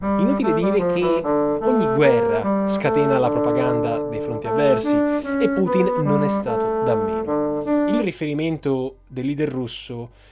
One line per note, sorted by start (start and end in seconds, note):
0.01 0.41 G3
0.42 0.61 A3
0.61 0.78 G3
0.78 0.98 F3
1.00 1.21 E3
1.22 1.60 D3
1.60 2.00 A3
2.01 2.41 A#3
2.42 2.82 G3
2.83 3.21 A3
3.21 4.41 D3
4.43 4.82 A3
4.82 5.23 D4
5.23 5.63 C#4
5.65 6.03 B3
6.03 6.44 G3
6.45 7.25 A3
7.25 7.64 D3
7.64 8.04 D4